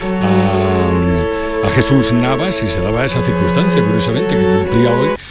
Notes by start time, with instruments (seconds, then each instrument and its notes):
0.00 cello F#3, viola F#4, violin A4 C#5
0.50 cello G#3
1.04 cello A3, viola E4
3.07 cello F3, viola G#4, violin B4
4.13 cello F#3, viola F#4, violin A4
4.66 cello G#3, violin B4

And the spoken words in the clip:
a, a Jesús Navas, y se daba esa circunstancia, curiosamente, que cumplía hoy,